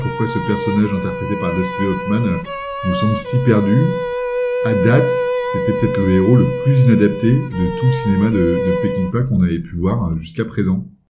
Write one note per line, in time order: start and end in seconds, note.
0.00 0.81 A#4
0.81 2.44 B4
2.45 3.24 C#5
3.24 7.50 B4
7.51 8.32 A#4
8.32 9.13 B4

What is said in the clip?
Pourquoi ce personnage interprété par Dustin Hoffman euh, nous semble si perdu? À date, c'était peut-être le héros le plus inadapté de tout le cinéma de, Peckinpah qu'on avait pu voir jusqu'à présent.